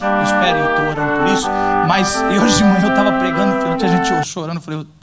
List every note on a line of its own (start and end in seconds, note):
0.00 0.45 G3
0.00 0.93 A#3
0.00 0.48 D4
0.00 0.93 G4
0.45 0.92 D#3
0.45 0.95 G4
0.93 1.39 D3
0.93 1.18 D4
0.93 1.41 F#4
0.93 1.40 A4
1.18 1.40 C4
1.39 1.87 G2
1.39 2.11 B3
1.39 1.88 D4
1.39 1.87 G4
1.87 2.12 G3
1.87 3.78 G4
1.87 2.81 D5
2.12 2.36 A3
2.12 2.36 C4
2.36 2.59 B3
2.36 2.59 D4
2.59 2.83 G3
2.59 2.80 B3
2.80 4.22 C4
2.80 3.31 C4
2.80 3.78 E5
3.31 3.77 B3
3.77 4.23 A3
3.77 4.23 A4
3.77 4.23 F#5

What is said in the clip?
eu espero e estou orando por isso. Mas hoje de manhã eu estava pregando, no final tinha gente chorando, eu falei,